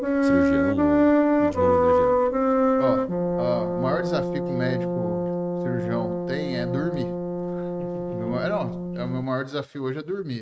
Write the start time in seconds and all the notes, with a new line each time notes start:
0.00 C#4
0.76 D4
1.54 B3
2.31 C4
3.07 F3